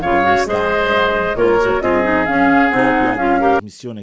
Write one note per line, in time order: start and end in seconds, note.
0.00 0.45 C#3
0.00 0.23 F4
0.00 0.47 C#5
0.00 0.45 F5
0.23 0.46 F#4
0.45 1.35 G#3
0.45 1.36 G#4
0.45 1.37 C5
0.45 1.36 D#5
1.35 1.80 A#3
1.35 1.59 F4
1.35 1.82 A#4
1.35 1.81 C#5
1.60 1.81 F#4
1.80 2.25 C4
1.80 2.02 F4
1.80 3.40 G#4
1.80 2.25 D#5
2.02 2.25 D#4
2.25 2.71 C#4
2.25 2.70 C#4
2.25 2.70 F5
2.70 3.15 C4
2.70 3.17 D#4
2.70 3.15 F#5
3.15 3.59 C#4
3.15 3.39 F4
3.15 3.59 F5
3.39 3.59 G4
3.39 3.59 A#4